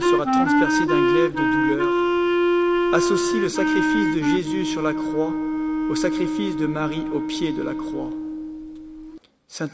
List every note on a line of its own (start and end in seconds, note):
0.00 0.20 F4
0.23 0.45 C4
0.45 0.64 D4
0.64 0.85 D#4
0.86 1.30 F4
1.33 1.77 D#4
1.77 3.52 F4
3.52 4.18 D#4
4.18 4.37 D4
4.37 9.18 D#4